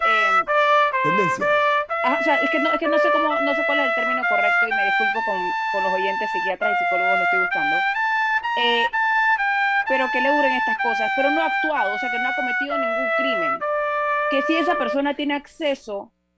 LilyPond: \new Staff \with { instrumentName = "trumpet" } { \time 4/4 \tempo 4 = 128 e''4 d''4 c''4 d''4 | e''2 d''4 e''4~ | e''4 f''4 g''4 a''4~ | a''2 f''2 |
g''4 a''4 ais''4 a''4 | g''4 a''2 g''4~ | g''4 fis''2 e''4~ | e''4 d''2. | }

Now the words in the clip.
Em, Tendencia. o sea, es que, no, es que no sé cómo, no sé cuál es el término correcto y me disculpo con, con los oyentes psiquiatras y psicólogos, lo estoy buscando. Eh, pero que le duren estas cosas, pero no ha actuado, o sea, que no ha cometido ningún crimen. Que si esa persona tiene acceso